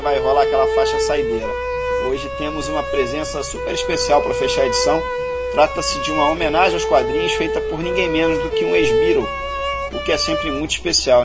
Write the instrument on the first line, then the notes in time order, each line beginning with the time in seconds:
violin
0.00 A4
1.41 B4
2.14 C#5
3.55 B4
5.65 C#5
6.38 A4
7.82 B4
8.50 A4
9.20 C#5
9.92 D5